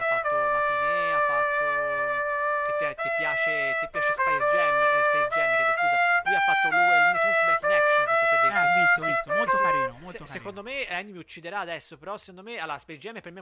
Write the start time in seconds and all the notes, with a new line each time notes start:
0.00 E5
0.23 D5
2.97 E5
3.94 D5
4.18 C5
4.39 D5
5.30 E5
5.76 F5
6.25 G5
6.71 F5
7.14 E5
7.62 D5
8.06 E5
8.54 F5
9.01 E5
9.28 D5
9.47 C5